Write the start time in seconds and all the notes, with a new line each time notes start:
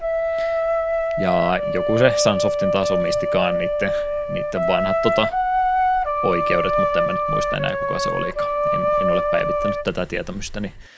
0.00 E5
1.52 D5
4.54 E5
5.30 F#5
6.04 D5
7.57 C#5
8.34 D5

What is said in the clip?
Ja joku se Sunsoftin taas omistikaan niiden, niiden vanhat tota, oikeudet, mutta en mä nyt muista enää kuka se olikaan. En, en ole päivittänyt tätä tietämystäni